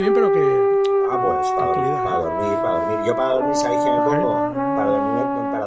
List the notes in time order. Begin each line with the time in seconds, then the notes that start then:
0.00 G4
1.11 F#4
2.22 E4
3.39 D4
4.51 C#4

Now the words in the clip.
bien, pero que. Ah, pues para, para dormir, para dormir. Yo para dormir, ¿sabéis que me pongo? Para dormir, para